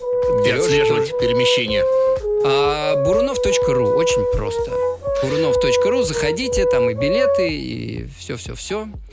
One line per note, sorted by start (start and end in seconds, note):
0.00 0.56 B4
0.56 1.09 A4
1.09 1.64 B4
1.65 2.20 C5
2.20 2.75 G#4
2.79 3.30 C#5
3.30 4.41 B4
4.42 4.68 A#4
4.68 4.96 B4
5.01 5.27 C#5
5.27 6.10 B4
6.11 6.39 A#4
6.42 6.95 B4
6.95 7.49 C#5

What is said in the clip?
Где отслеживать тоже. перемещение. а бурунов.ру, очень просто. Бурунов.ру, заходите, там и билеты, и все-все-все.